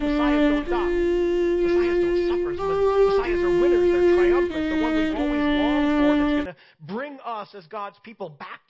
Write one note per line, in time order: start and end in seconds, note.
0.00 0.64 D4
0.66 2.58 F4
2.58 3.22 G4
3.25 4.50 F4
4.50 5.14 D#4
5.16 6.45 D4